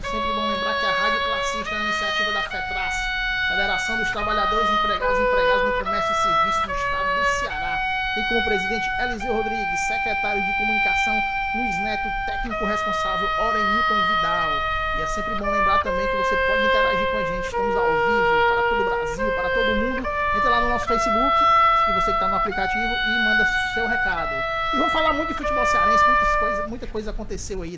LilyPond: \new Staff \with { instrumentName = "oboe" } { \time 4/4 \tempo 4 = 72 cis''2 dis''4 fis''4~ | fis''4 dis''4 b'4 e''4 | cis''4 fis''2 g''4~ | g''2. dis''4~ |
dis''2~ dis''8 d''8 c''4~ | c''4 ais'2 c''4 | d''4 e''2 fis''4~ | fis''4 e''4. d''4. | }